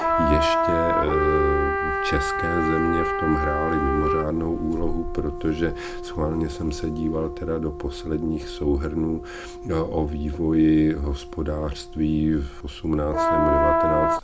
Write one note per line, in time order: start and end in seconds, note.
0.00 1.07 E4
1.09 4.27 G4
4.27 13.11 F4
13.13 14.19 E4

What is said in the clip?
ještě e, české země v tom hrály mimořádnou úlohu, protože Schválně jsem se díval teda do posledních souhrnů eh, o vývoji hospodářství v 18., 19.